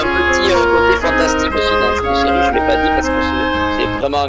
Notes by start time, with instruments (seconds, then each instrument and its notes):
0.00 bassoon C#4, clarinet F4, oboe G#4, flute C#5
0.26 bassoon C4
0.52 bassoon A#3, oboe A#4
1.00 bassoon C4, clarinet D#4, oboe G#4, flute D#5
1.24 oboe A#4
1.49 bassoon G#3, clarinet G#4, oboe C5
2.02 bassoon C#4, oboe C#5, flute F5
2.26 oboe C5
2.52 clarinet D#4, bassoon D#4, oboe A#4, flute G5
3.01 bassoon C4, oboe C5, flute G#5
3.54 bassoon G#3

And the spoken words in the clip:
un petit euh, côté fantastique aussi dans cette série. Je l'ai pas dit parce que c'est vraiment